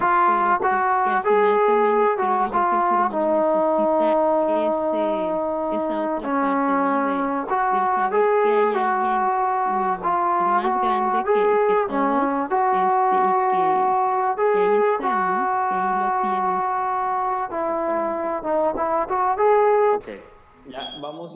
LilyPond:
\new Staff \with { instrumentName = "trombone" } { \time 4/4 \tempo 4 = 96 f'4 fis'4 gis'4. fis'8 | f'4 dis'2.~ | dis'2 cis'2 | fis'4 gis'4 fis'2 |
f'4 fis'4 gis'4 cis'4 | fis'2. gis'4 | fis'1 | e'4. dis'8 e'8 fis'8 gis'4 | }